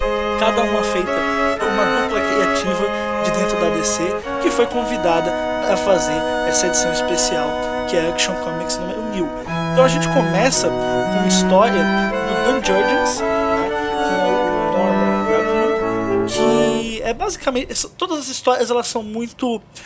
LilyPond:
<<
  \new Staff \with { instrumentName = "violin" } { \time 4/4 \tempo 4 = 114 dis''2 e''4 fis''4 | e''4 dis''2. | fis''1~ | fis''1~ |
fis''2 gis''2 | fis''2 g''4 fis''4 | g''4 e''4 fis''2 | e''2. d''4 | }
  \new Staff \with { instrumentName = "saxophone" } { \time 4/4 c''2 cis''4 dis''4 | cis''4 c''2. | cis''4 b'2.~ | b'1~ |
b'1~ | b'2. c''4 | b'4 a'2 b'4~ | b'4 a'4. g'8 fis'4 | }
  \new Staff \with { instrumentName = "trombone" } { \time 4/4 gis'2. a'4 | gis'1 | cis'4 dis'2.~ | dis'1~ |
dis'2 e'2 | dis'2 e'2 | d'4 e'4 d'2~ | d'2 cis'4 a4 | }
  \new Staff \with { instrumentName = "cello" } { \time 4/4 gis2 cis'4 c'4 | cis'4 gis2. | ais4 b2.~ | b1~ |
b2 e2 | b,4 fis4 g4 a4 | b4 cis'4 d'8 cis'8 b8 a8 | g4 a4 a,4 d4 | }
>>